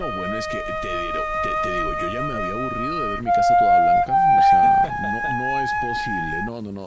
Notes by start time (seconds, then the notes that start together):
0.00 D#5
3.25 F5
4.06 G5
4.88 G#5